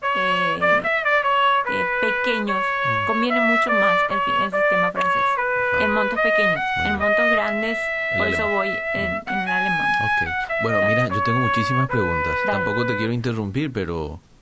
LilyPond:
\new Staff \with { instrumentName = "trumpet" } { \time 4/4 \tempo 4 = 146 cis''4. d''8 e''8 d''8 cis''4 | b'2 cis''2 | e''4 d''4 cis''4 d''4 | cis''4 b'2 dis''4 |
fis''4 dis''4 e''2~ | e''2~ e''8 fis''8 gis''4~ | gis''4 fis''8 e''8 dis''4 cis''4~ | cis''4 b'2. | }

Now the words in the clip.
eh, pequeños, Mm. conviene mucho más el, sistema francés. Ajá. En montos pequeños. Muy en bien. montos grandes, El por eso voy en, en el alemán. Ok. Bueno, mira, yo tengo muchísimas preguntas. Dale. Tampoco te quiero interrumpir, pero